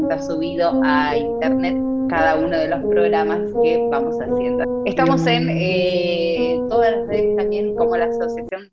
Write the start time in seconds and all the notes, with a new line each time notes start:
0.00 C#4
0.70 C4
1.11 A#3
1.43 C4
2.15 C#4
2.81 G#3
3.54 A#3
4.27 B3
4.96 E3
5.67 F#3
6.35 B3
6.71 A#3
7.10 G#3
7.76 A#3